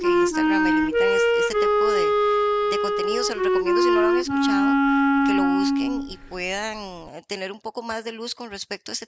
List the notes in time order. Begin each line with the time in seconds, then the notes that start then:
0.00 F4
0.30 D#4
0.91 A#4
1.50 G#4
3.35 F#4
3.63 F4
4.24 C#4